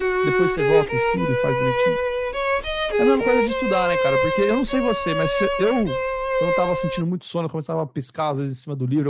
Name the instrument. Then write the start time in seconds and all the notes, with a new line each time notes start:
violin
0.00 F#4
0.57 G#4
0.88 A#4
1.17 B4
2.32 C#5
2.63 D#5
2.90 G#4
3.19 A#4
3.48 C5
4.68 C#5
5.86 C5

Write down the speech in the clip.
Depois você volta, estuda e faz bonitinho. É a mesma coisa de estudar, né, cara? Porque eu não sei você, mas eu, quando eu tava sentindo muito sono, começava a piscar, às vezes, em cima do livro,